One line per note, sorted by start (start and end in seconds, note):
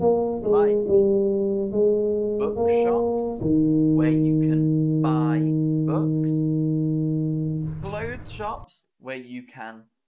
0.00 0.42 A#3
0.43 0.85 G#3
0.88 1.71 G3
1.71 2.55 G#3
2.55 3.40 A#3
3.41 7.63 D#3